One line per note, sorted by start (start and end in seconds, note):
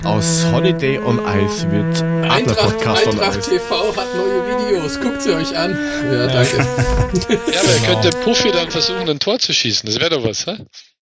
0.01 0.80 E3
0.83 1.58 G#3
1.58 2.36 E3
2.37 3.16 A3
3.16 3.95 A#3
3.95 4.74 B3
4.76 5.54 C#4
5.54 6.32 D4
6.32 7.09 B3
7.09 7.86 A#3
7.86 8.64 B3
8.69 9.06 A#3